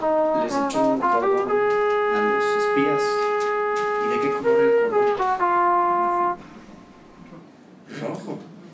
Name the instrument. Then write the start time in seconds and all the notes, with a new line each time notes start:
trombone
0.00 D#4
0.49 C#4
0.73 D#4
1.01 F4
1.22 G4
1.48 G#4
4.43 A#4
4.91 G#4
5.18 F#4
5.39 F4